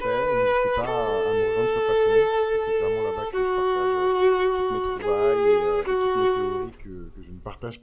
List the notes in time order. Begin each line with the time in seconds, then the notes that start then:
0.00 B4
0.86 A4
3.32 F#4
5.02 G#4
5.85 F#4